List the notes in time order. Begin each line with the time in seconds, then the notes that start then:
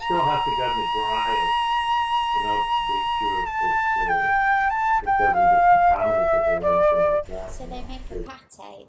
0.00 A#5
3.45 A5
4.08 G5
4.69 A5
5.05 G5
5.34 F5
5.98 E5
6.61 D5